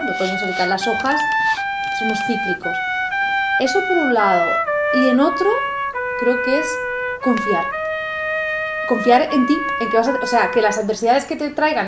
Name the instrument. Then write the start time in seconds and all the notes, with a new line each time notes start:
trumpet
0.00 F#5
0.80 G5
1.08 A5
1.56 G5
2.62 F#5
3.10 G5
3.64 F#5
4.17 E5
4.65 D5
5.18 C#5
5.93 B4
7.20 C#5
7.71 D#5
9.27 C#5
10.06 B4